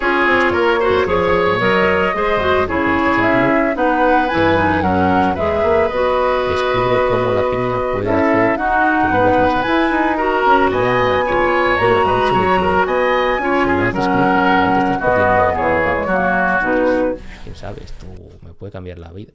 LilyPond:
<<
  \new Staff \with { instrumentName = "flute" } { \time 4/4 \tempo 4 = 112 cis''2. dis''4~ | dis''4 cis''4 e''4 fis''4 | gis''4 fis''4 e''4 dis''4~ | dis''2. e''4 |
fis''2 gis''4 ais''4 | gis''2 ais''2 | gis''2 fis''2 | dis''4 cis''2 b'4 | }
  \new Staff \with { instrumentName = "oboe" } { \time 4/4 gis'4 ais'8 c''8 cis''2 | c''4 gis'2 b'4~ | b'4 ais'4 b'2~ | b'2. a'4 |
fis'4 b'2 ais'4 | dis''4 cis''4. b'8 cis''8 ais'8 | dis''4 cis''8 gis'8 ais'2 | fis'4 gis'4 fis'2 | }
  \new Staff \with { instrumentName = "clarinet" } { \time 4/4 f'4. fis'8 gis'4 ais'4 | gis'8 fis'8 e'2 dis'4 | e'8 dis'8 cis'4 gis'4 fis'4~ | fis'2. e'4 |
dis'2 e'4 fis'4~ | fis'4 f'4 fis'2~ | fis'4 f'4 cis'2 | b4. ais16 gis16 ais4 dis'4 | }
  \new Staff \with { instrumentName = "bassoon" } { \time 4/4 cis'8 c'8 ais4 f4 fis4 | gis4 cis4 cis'4 b4 | e4 fis4 gis8 ais8 b4~ | b2. cis'4 |
dis'4 b4 e'8 dis'4 cis'8 | b2 ais8 gis8 fis4 | b4 cis'4 fis2 | b4 e4 fis4 b,4 | }
>>